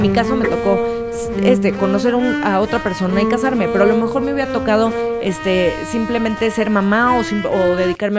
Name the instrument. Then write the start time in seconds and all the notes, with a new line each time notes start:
double bass
0.00 G3
0.22 A3
0.46 A#3
1.32 G3
1.74 C4
2.19 D4
2.64 D#4
3.11 A3
3.54 A#3
4.41 C4
4.86 A#3
5.26 D#4
7.06 E4
7.51 F4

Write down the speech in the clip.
mi caso me tocó este conocer un- a otra persona y casarme, pero a lo mejor me hubiera tocado este simplemente ser mamá o, sim- o dedicarme